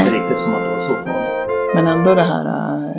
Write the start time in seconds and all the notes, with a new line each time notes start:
0.00 F3 C4 A4 F5
1.04 C4 D#4 C5 G5
1.25 A#3
1.46 A3 F4 F5
1.68 D#5
1.87 A#3 A#4 D5
2.07 A4 C5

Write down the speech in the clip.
inte riktigt som att det var så farligt. Men ändå det här